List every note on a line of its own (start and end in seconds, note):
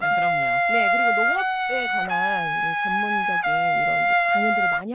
0.00 1.37 F5
1.37 2.06 F#5
2.09 3.43 G#5
3.43 4.81 F5